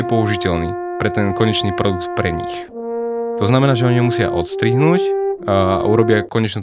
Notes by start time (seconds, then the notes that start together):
0.00 F4
2.68 A#3
3.58 F4
4.48 G4
5.38 F4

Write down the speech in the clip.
je použiteľný pre ten konečný produkt pre nich. To znamená, že oni musia odstrihnúť a urobia konečnú